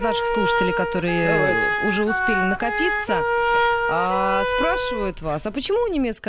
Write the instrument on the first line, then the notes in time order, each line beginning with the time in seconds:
oboe
0.00 A#4
1.06 G#4
2.06 F#4
2.59 G#4
3.07 A#4
4.09 B4